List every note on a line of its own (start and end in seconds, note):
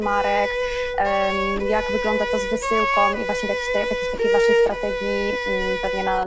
0.02 1.05 B4
1.05 1.57 C#5
1.59 2.62 B4
2.62 3.13 C#5
3.13 4.17 B4
4.18 4.71 A#4
4.71 6.23 B4